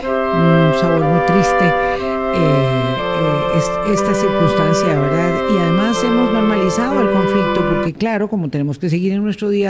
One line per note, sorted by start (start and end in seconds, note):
0.00 0.98 C4
0.00 2.97 G4
0.00 1.00 C5
0.00 0.98 E5
0.98 1.98 B3
0.98 1.98 D5
0.98 1.97 F5
1.98 2.96 C4
1.98 3.94 C5
1.98 2.98 E5
2.96 3.94 F3
2.96 3.94 A4
2.96 4.93 D5
3.94 4.92 G3
3.94 5.91 G4
3.94 4.94 B4
4.93 5.92 C4
4.93 6.90 C5
4.93 5.42 E5
5.42 7.88 D5
5.92 6.88 F3
5.92 6.89 A4
6.88 7.87 G3
6.88 7.38 G4
6.88 7.88 B4
7.41 7.89 F4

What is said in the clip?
un, sabor muy triste eh, eh, esta circunstancia, ¿verdad? Y además hemos normalizado el conflicto porque, claro, como tenemos que seguir en nuestro día